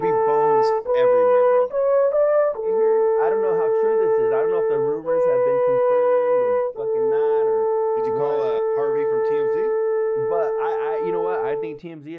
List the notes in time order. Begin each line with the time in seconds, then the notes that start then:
0.00 A4
0.85 B4
1.70 C#5
2.12 D5
2.55 A4
5.04 B4
6.75 A4